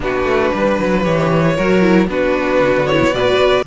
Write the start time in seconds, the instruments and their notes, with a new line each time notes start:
0.00 cello B3, viola D4, violin F#4 B4
0.24 cello A3
0.53 cello G3, violin B4
0.79 cello F#3
1.03 cello E3, viola G4, violin C#5
1.55 cello F#3, viola F#4, violin A#4
1.81 viola E4
2.07 cello B3, viola D4, violin F#4 B4
2.87 viola E4, violin C#5
3.12 viola F#4, violin B4 D5